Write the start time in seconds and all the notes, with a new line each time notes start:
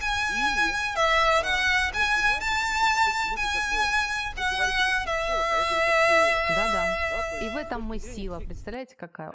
0.00 G#5
0.95 E5
1.43 F#5
1.93 G#5
2.40 A5
3.36 G#5
4.37 F#5
5.06 E5